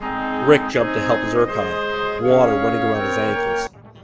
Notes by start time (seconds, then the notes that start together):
0.00 G#3 C4 D#4 G#4
0.72 C4 D#4 G#4 D#5
1.47 G#3 G#4 C5
2.20 C#4 C#5 F5
2.94 C4 A#4 G5
3.33 A#3